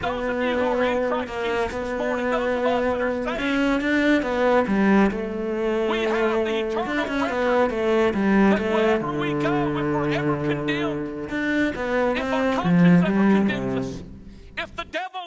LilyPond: \new Staff \with { instrumentName = "cello" } { \time 4/4 \tempo 4 = 138 b2. ais4 | b2.~ b8. cis'16~ | cis'8. d'4 b4 g4 a16~ | a2.~ a8. d'16~ |
d'16 cis'8 b4 a4 g4 a16~ | a8. d2.~ d16~ | d2 d'4 b4 | c'4 f4 g4 c4 | }